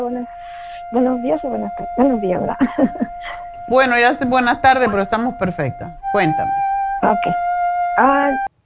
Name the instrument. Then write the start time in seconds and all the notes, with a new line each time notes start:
flute
0.00 F5
6.00 G5
7.00 F5
8.00 G5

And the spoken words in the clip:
Buenas, buenos días o buenas tardes. Buenos días, ¿verdad? Bueno, ya es buenas tardes, pero estamos perfectas. Cuéntame. ok. Ah,